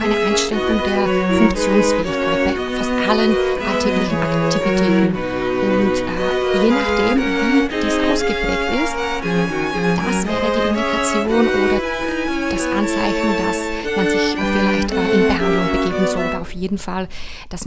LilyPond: <<
  \new Staff \with { instrumentName = "violin" } { \time 4/4 \tempo 4 = 117 e''4 dis''4 cis''4 b'4 | cis''4 dis''2 e''8 dis''8 | cis''2 b'2 | dis''4 f''4 fis''4 dis''4 |
f''4. fis''8 gis''2 | dis''4 e''4 fis''4 gis''4~ | gis''4 a''2 fis''4 | g''4 fis''4 e''4 d''8 e''8 | }
  \new Staff \with { instrumentName = "violin" } { \time 4/4 gis'4 fis'8 b'4 ais'8 gis'4 | fis'2 b'2~ | b'4 ais'4 fis'2 | b'2 ais'4 gis'4~ |
gis'4 ais'4 gis'8 fis'8 gis'8 ais'8 | c''4 cis''4 b'2 | cis''2. a'4 | b'4 a'4 g'8 fis'4. | }
  \new Staff \with { instrumentName = "viola" } { \time 4/4 b8 cis'8 dis'16 e'16 fis'4 e'8 dis'4 | cis'4 b4 fis'4 b4 | gis'4 fis'8 e'8 dis'2 | fis'4 gis'4 cis'4 dis'4 |
cis'1 | gis'2 fis'4 e'4~ | e'2. d'4~ | d'4 c'4 cis'4 b4 | }
  \new Staff \with { instrumentName = "cello" } { \time 4/4 gis8 ais8 b4 fis4 gis4 | ais4 b4. ais8 gis8 fis8 | e4 fis4 b,2 | b8 ais8 gis4 ais4 c'4 |
cis'4 ais4 f8 dis8 f8 fis8 | gis4 cis'4 dis'4 e'8 dis'8 | cis'8 b8 a2 d'4 | g4 a4 ais4 b4 | }
>>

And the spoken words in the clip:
einer Einschränkung der Funktionsfähigkeit bei fast allen alltäglichen Aktivitäten. Und äh, je nachdem, wie dies ausgeprägt ist, das wäre die Indikation oder das Anzeichen, dass man sich vielleicht äh, in Behandlung begeben soll oder auf jeden Fall das